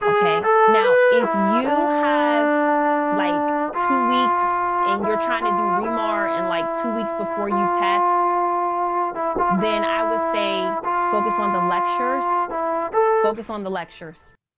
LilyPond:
\new Staff \with { instrumentName = "trombone" } { \time 4/4 \tempo 4 = 144 gis'4 a'4 b'4 e'4 | d'1~ | d'4 f'2. | e'4 f'4 e'2~ |
e'2 f'2~ | f'2 e'8 f'8 e'4~ | e'2 f'2~ | f'2 e'4 a'4 | }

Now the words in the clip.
Okay. Now, if you have like two weeks and you're trying to do ReMar in like two weeks before you test, then I would say focus on the lectures, focus on the lectures